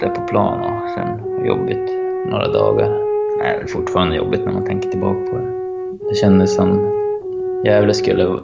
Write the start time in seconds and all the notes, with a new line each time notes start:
0.00 F4
1.21 F#4
2.41 G#4
3.63 F#4
6.00 G#4
7.20 F#4